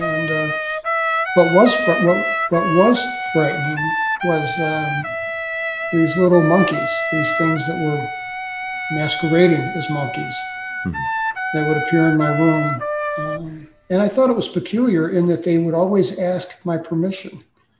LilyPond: \new Staff \with { instrumentName = "trumpet" } { \time 4/4 \tempo 4 = 143 dis''2 e''4 fis''4 | dis''4 e''4 cis''4 fis''4~ | fis''4 a''4 g''2 | e''2. d''4 |
e''2 fis''2~ | fis''1~ | fis''2 a''4 fis''4~ | fis''4 e''4. d''4. | }